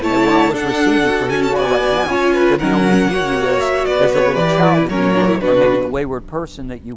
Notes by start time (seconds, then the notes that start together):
0.00 A3 E4 C#5 A5
0.50 D4 A4 F#5
1.04 F#4
1.29 C#4 G#5
1.43 A5
1.55 B3 D5 G#5
2.06 C#4 F4 C#5
2.33 B4
2.58 F#3 C#4 A#4 F#5
3.08 A#3 F#4 C#5
3.59 E5
3.85 B3 B4 D5
4.12 C#5
4.35 E3 G4 D5
4.63 E4
4.88 F#3 C#4 A#4 C#5
5.14 D4
5.27 E4
5.39 B2 D4 F#4 B4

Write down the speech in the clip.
and they won't always receive you for who you are right now. They may only view you as, as a little child that you were, or maybe the wayward person that you